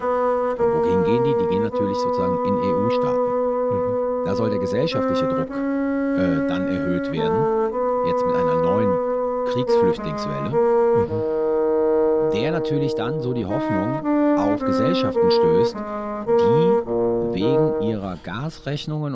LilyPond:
\new Staff \with { instrumentName = "bassoon" } { \time 4/4 \tempo 4 = 107 b4 ais2 b4~ | b1~ | b8. c'4 cis'2~ cis'16~ | cis'8. a4 b2~ b16~ |
b4~ b16 ais8 gis4 ais4 dis16~ | dis1 | dis'4 d'4 c'4 ais4 | gis4 ais4 ais,4 dis4 | }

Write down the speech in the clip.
Und wogegen gehen die? Die gehen natürlich sozusagen in EU-Staaten. Mhm. Da soll der gesellschaftliche Druck äh, dann erhöht werden, jetzt mit einer neuen Kriegsflüchtlingswelle, mhm. der natürlich dann so die Hoffnung auf Gesellschaften stößt, die wegen ihrer Gasrechnungen